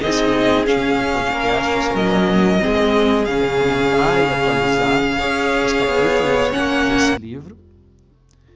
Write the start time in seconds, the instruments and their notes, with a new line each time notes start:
0.00 cello C4, viola D#4, violin G#4 D#5
0.65 viola C#4, cello C#4, violin F5
1.32 cello A#3, violin A#4
1.94 cello F#3, violin D#5
2.59 viola C4, violin G#4
2.66 cello G#3
3.24 cello C#3, viola C#4, violin F5
5.18 cello C#4, viola G#4, violin C#5
5.87 cello B3
6.51 cello A#3, viola C#4, violin F#5